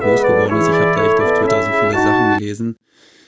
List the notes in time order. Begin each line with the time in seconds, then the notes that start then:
0.00 G#3 B3 B4 E5
0.23 F#3 A4 D5
0.48 E3 E4 G#4 C#5
0.72 D5
0.96 A3 A4 C#5
1.19 B3 D5
1.43 C#4 E5
1.68 G#4
1.91 D#4 F#4 A5